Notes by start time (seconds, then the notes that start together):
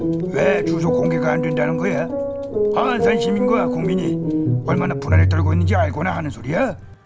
0.00 E3
0.20 F#3
0.39 G#3
0.63 E3
0.85 B3
2.09 C#4
2.53 G#3
2.99 A#3
3.38 B3
3.81 F#3
4.01 E3
4.23 D#3
4.44 B2
4.67 C#3
5.07 F#2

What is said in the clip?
왜 주소 공개가 안 된다는 거야? 안산 시민과 국민이 얼마나 불안에 떨고 있는지 알거나 하는 소리야?